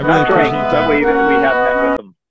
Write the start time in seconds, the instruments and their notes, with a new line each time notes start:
0.00 bassoon B3, clarinet B3, oboe F#4, flute D#5
0.25 bassoon A3
0.49 bassoon G#3, oboe B4, flute E5
0.99 bassoon A#3, clarinet C#4, oboe F#4, flute F#5
1.50 bassoon B3, clarinet B3, flute D#5
1.74 clarinet C#4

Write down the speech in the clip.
really Not drinks, but we we have met with them